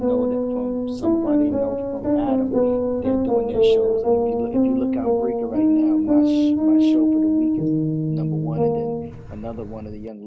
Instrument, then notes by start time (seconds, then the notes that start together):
tuba
0.00 B3
1.03 E4
1.25 D4
1.51 C#4
2.04 D4
2.25 C4
2.53 B3
3.04 C4
3.28 A#3
3.53 A3
4.03 A#3
4.53 C4
5.03 A#3
5.53 D#4
6.07 D4
6.56 D#4
7.57 D#3
8.56 A#3